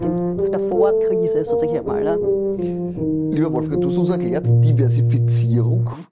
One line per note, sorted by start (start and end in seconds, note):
0.00 0.36 F3
0.36 0.73 G3
0.74 1.46 A3
1.46 1.84 A#3
1.85 2.22 G#3
2.22 2.57 G3
2.57 2.94 F3
2.96 3.70 D#3
3.72 4.43 F3
4.43 5.91 A#2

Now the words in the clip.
dem der Vorkrise, so sage ich mal. Ne? Lieber Wolfgang, du hast uns erklärt, Diversifizierung mhm.